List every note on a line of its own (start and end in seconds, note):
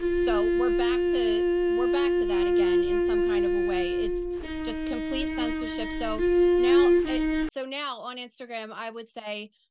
0.00 4.41 F4
4.42 6.18 D#4
6.18 7.04 F4
7.04 7.48 D#4